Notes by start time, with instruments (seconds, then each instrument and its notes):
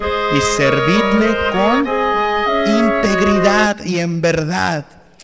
0.00 bassoon G#3, clarinet G#4, oboe C5, flute D#5
0.59 clarinet A#4, oboe C#5
0.93 bassoon G3
1.23 bassoon G#3, oboe C5
1.52 bassoon A#3, oboe C#5
1.84 bassoon C4, clarinet G#4, oboe D#5, flute G#5
2.13 bassoon G#3
2.46 bassoon C#4, flute E5
2.76 oboe C#5
3.01 bassoon G#3, clarinet F#4, flute D#5
3.35 oboe C5